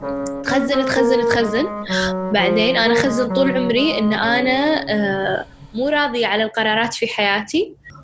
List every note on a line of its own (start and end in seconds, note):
0.00 0.45 C#3
0.45 0.68 C#4
0.71 0.94 C4
0.94 1.38 A#3
1.38 1.85 G#3
1.88 2.35 F#3
2.37 2.83 F3
2.83 3.04 A#3
3.04 3.27 G#3
3.28 3.74 F#3
3.74 4.20 G#3
4.20 5.14 C#3